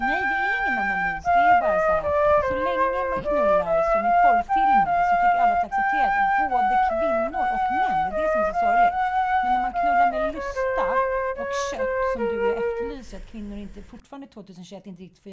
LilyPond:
\new Staff \with { instrumentName = "flute" } { \time 4/4 \tempo 4 = 148 g''2. f''4 | dis''4 d''4 c''2 | d''4 e''4 f''4 g''4 | f''2 g''2 |
fis''4 e''4 fis''2 | dis''4 f''4 fis''2 | f''4 dis''8 cis''8 c''2 | cis''4 c''4 ais'2 | }